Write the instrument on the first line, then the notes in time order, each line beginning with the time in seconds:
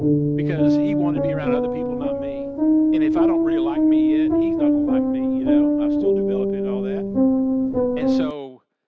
tuba
0.00 D3
0.56 D4
1.15 C#4
1.44 B3
2.01 C#4
2.57 D#4
3.15 E4
3.72 D#4
4.30 E4
4.58 D4
4.87 C4
5.45 D4
6.01 G3
7.14 C4
7.73 B3
8.00 C4